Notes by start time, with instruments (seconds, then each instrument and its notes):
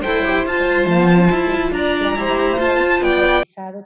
0.00 cello E4, viola A4, violin C5 G5
0.24 viola G4
0.46 cello F4, viola F4, violin A5
0.86 cello F3
1.30 cello E4
1.71 cello D4, violin D5 A#5
2.15 cello E4, viola G4, violin C5
2.58 viola F4, cello F4, violin A5
3.00 cello B3, violin D5 G5